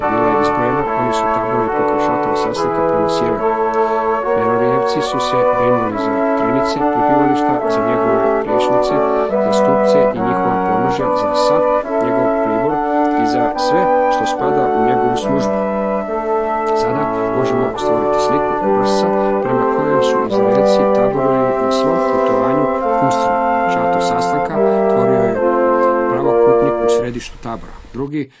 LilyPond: <<
  \new Staff \with { instrumentName = "flute" } { \time 4/4 \tempo 4 = 71 d''4 cis''4 b'2 | cis''2 d''4 e''4 | fis''4 e''4 d''4 e''4 | fis''4 d''4 e''4 fis''4 |
g''4 fis''4 e''2~ | e''4 d''4 b'4 c''4 | d''4 e''2 f''4~ | f''4 e''4 c''4 d''4 | }
  \new Staff \with { instrumentName = "saxophone" } { \time 4/4 a'2. gis'4 | a'4 cis''4 b'4 a'4~ | a'4. g'8 fis'4 b'4 | ais'4 b'4 a'2 |
b'4 fis'4 b'4 a'4~ | a'8 g'8 fis'4 g'4. fis'8 | g'2. a'4~ | a'4 g'4 f'2 | }
  \new Staff \with { instrumentName = "trombone" } { \time 4/4 fis'4 e'4 fis'4 e'4~ | e'4 fis'2 e'4 | d'4 cis'4 d'8 cis'8 b4 | cis'4 d'4 e'4 d'4~ |
d'1 | cis'4 d'2 c'4 | b4 c'2.~ | c'4 ais4 c'4 ais4 | }
  \new Staff \with { instrumentName = "bassoon" } { \time 4/4 d4 a4 d4 e4 | a4 ais4 b4 cis'4 | d'4 a4 b8 a8 g4 | fis4 b4 cis'4 d'4 |
b4 a4 g4 a4 | a,4 d4 g4 a4 | g4 c'4 b4 a4 | f4 g4 a4 ais4 | }
>>